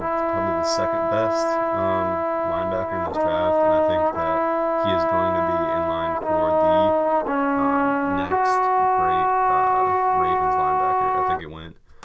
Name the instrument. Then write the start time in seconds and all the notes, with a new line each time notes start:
trombone
0.00 E4
3.13 D#4
4.14 E4
6.22 D#4
7.26 C#4
8.30 F#4